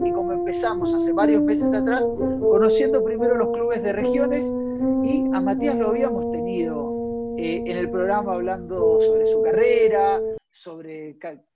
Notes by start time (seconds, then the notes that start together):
0.00 F4
0.81 E4
1.19 D4
1.60 C4
1.97 A#3
2.20 C4
2.40 A3
3.18 A#3
3.99 B3
4.79 C4
5.58 A#3
8.77 A3